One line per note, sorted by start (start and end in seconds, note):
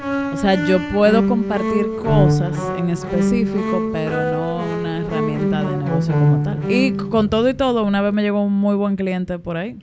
0.00 0.51 C#4
0.51 1.02 D4
1.04 1.54 G3
1.54 2.05 A3
2.06 2.55 D3
2.55 3.06 F#3
3.07 3.56 G3
3.56 4.07 A3
4.10 4.58 B3
4.58 5.09 G#3
5.10 5.36 A3
5.36 5.62 G3
5.62 5.87 F#3
5.87 6.10 E3
6.10 6.61 D3
6.61 7.12 G3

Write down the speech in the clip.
o sea, yo puedo compartir cosas en específico, pero no una herramienta de negocio como tal. Y con todo y todo, una vez me llegó un muy buen cliente por ahí.